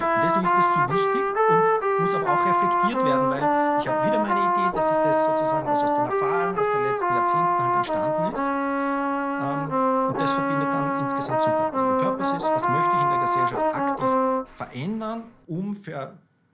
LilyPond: \new Staff \with { instrumentName = "trombone" } { \time 4/4 \tempo 4 = 133 e'4 f'4 g'4 a'4 | g'4 f'4. c'4 d'8~ | d'8 dis'4 f'4 dis'4.~ | dis'8 d'4 g'4 gis'4 f'8~ |
f'4. dis'4 cis'4.~ | cis'4. c'4 cis'4.~ | cis'4 dis'4 c'4 cis'8 dis'8 | f'2 dis'8 cis'8 c'4 | }